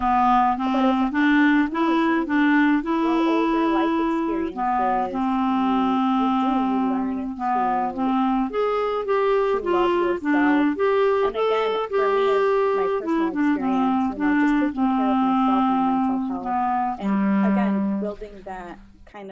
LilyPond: \new Staff \with { instrumentName = "clarinet" } { \time 4/4 \tempo 4 = 106 b4 c'4 d'4 e'4 | d'4 e'2. | b4 c'2.~ | c'4 b4 c'4 gis'4 |
g'4 f'4 d'4 g'4 | a'4 g'2 e'8 d'8 | c'4 d'4 c'2~ | c'4 b4 g2 | }